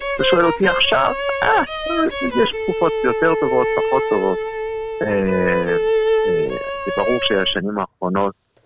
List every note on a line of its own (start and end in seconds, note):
0.00 0.19 C#5
0.19 0.38 C5
0.38 0.59 A#4
0.62 0.82 C5
0.82 1.66 C#5
1.66 2.08 D#5
2.10 2.30 C#5
2.30 2.51 B4
2.51 5.24 A4
5.26 5.66 B4
5.66 6.49 A4
6.49 7.54 C#5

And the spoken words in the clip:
אתה שואל אותי עכשיו, אה, יש תקופות יותר טובות, פחות טובות. אה, אה, זה ברור שהשנים האחרונות